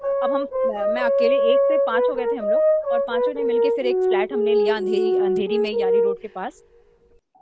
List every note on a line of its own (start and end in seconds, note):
0.00 0.47 C#5
0.51 0.75 C5
0.75 0.98 D#5
0.98 1.90 C#5
1.90 2.14 B4
2.14 2.38 A#4
2.39 2.83 D#5
2.83 3.07 C#5
3.09 3.33 B4
3.35 3.81 A#4
3.81 4.28 F#4
4.29 4.76 G#4
4.77 5.45 F#4
5.45 5.69 G#4
5.72 6.19 A#4